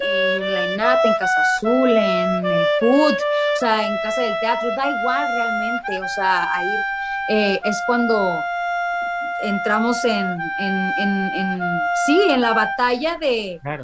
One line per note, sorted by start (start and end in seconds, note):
0.00 0.40 C#5
0.40 0.80 D5
0.80 1.19 E5
1.19 1.59 F#5
1.63 2.42 E5
2.42 2.80 D5
2.80 3.19 C#5
3.19 3.59 D5
3.59 4.79 E5
4.81 5.81 F5
5.83 5.88 G5
5.83 5.98 G#5
6.01 7.61 G5
7.61 10.37 F5
10.37 11.57 G5
11.58 12.38 F5
12.39 12.79 G5